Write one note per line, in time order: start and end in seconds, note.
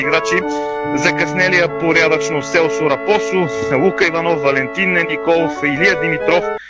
0.00 0.39 A3
0.00 0.42 E4
0.00 5.74 A4
0.00 0.40 C#5
0.39 0.81 D4
0.39 1.65 D4
0.39 1.63 F#5
0.84 1.66 D3
1.66 5.33 A3
1.66 5.36 C#4
1.66 5.37 E5
5.33 5.54 D4
5.33 5.55 D4
5.33 6.19 F#5
5.54 5.74 C#4
5.54 5.76 F#4
5.74 5.96 B3
5.74 6.39 B4
5.74 6.15 D5
5.96 6.17 A3
6.18 6.58 G#3
6.18 6.58 D#5
6.18 6.40 G#5
6.40 6.58 A4
6.40 6.58 F#5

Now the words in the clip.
играчи закъснелия порядъчно Селсо Рапосо, Лука Иванов, Валентин Николов, Илия Димитров,